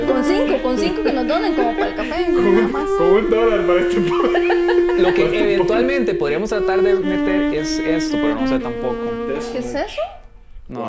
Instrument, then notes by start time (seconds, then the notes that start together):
viola
0.00 D4
0.56 D#4
2.16 F4
2.71 G4
3.22 F4
6.50 F#4
7.02 D4
7.56 D#4
8.10 D4
8.36 C4
8.60 A#3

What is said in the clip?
No, con cinco, con cinco que nos donen como para el café, con, nada un, más. con un dólar para este podcast. Lo que ¿Cuánto eventualmente podríamos tratar de meter es esto, pero no sé tampoco. ¿Qué es eso? No, Wow.